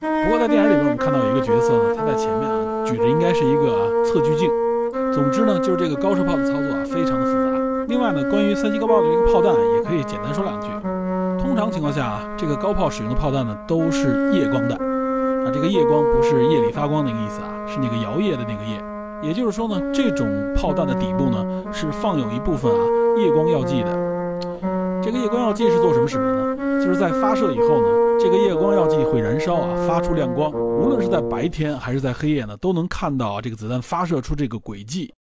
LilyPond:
\new Staff \with { instrumentName = "bassoon" } { \time 4/4 \tempo 4 = 61 dis'8 d'8 c'8 ais8 a4 ais4~ | ais4 c'4 cis'4 c'4 | cis'4 ais4 gis4 fis4 | gis2 cis'4 c'4 |
ais4 gis2. | cis'4 fis4 gis4 ais4 | f4 fis8 gis8 ais8 c'8 cis'8 c'8 | ais4 dis4 f4 ais,4 | }